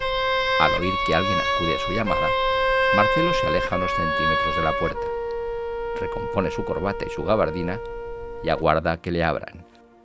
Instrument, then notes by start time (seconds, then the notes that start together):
oboe
0.00 C5
0.81 C#5
2.05 C5
3.71 C#5
4.94 A#4